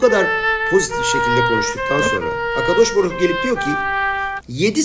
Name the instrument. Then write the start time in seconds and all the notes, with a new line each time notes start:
oboe
0.00 A4
0.89 A#4
1.76 C5
2.20 A#4
3.09 C5
3.55 G4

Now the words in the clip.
kadar pozitif şekilde konuştuktan sonra Akadosh Baruch gelip diyor ki 7